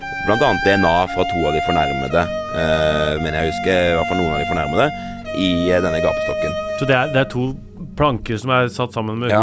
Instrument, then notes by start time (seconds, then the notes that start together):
violin
0.00 G5
1.06 F5
2.10 D#5
3.16 F5
5.24 D#5